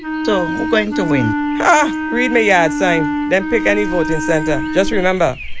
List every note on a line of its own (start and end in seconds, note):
0.00 0.85 D#4
0.88 1.67 D4
1.67 2.52 D#4
2.54 3.36 D4
3.36 5.05 D#4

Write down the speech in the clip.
So, who's going to win? Ha! Read my yard sign, then pick any voting center. Just remember,